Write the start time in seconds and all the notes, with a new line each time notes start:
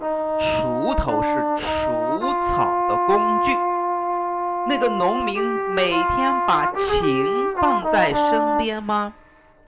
0.00 D#4
1.06 D4
1.65 D#4
2.20 F4
5.34 G4
5.91 F4
6.75 G4
6.88 G#4
7.02 G4
7.56 F4
7.83 D#4
8.12 D4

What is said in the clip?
锄头是除草的工具。那个农民每天把琴放在身边吗？